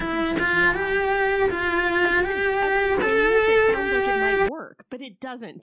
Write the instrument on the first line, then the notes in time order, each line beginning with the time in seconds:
cello
0.00 E4
0.39 F4
0.74 G4
1.50 F4
2.23 G4
3.01 A4
3.73 G4